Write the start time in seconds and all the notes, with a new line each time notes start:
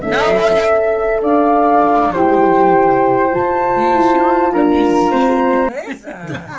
0.00 C#4 A4 E5
1.21 D4 D5 F5
2.12 E4 G4 C5 G5
3.30 F4 A5
3.93 E4
4.52 D4 A#4 A#5
5.11 C4 C5